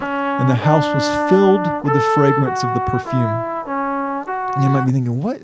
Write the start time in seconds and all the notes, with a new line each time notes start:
0.00 C#4
0.62 D4
1.86 A4
2.45 F#4
3.05 E4
3.65 C#4
4.26 F#4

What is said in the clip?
and the house was filled with the fragrance of the perfume. And you might be thinking, what?